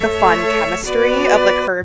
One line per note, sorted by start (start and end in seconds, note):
0.00 0.82 A3
0.00 0.83 A4
0.00 0.83 C#5
0.00 0.83 E5
0.83 1.67 B3
0.83 1.67 F#4
0.83 1.67 B4
0.83 1.67 D5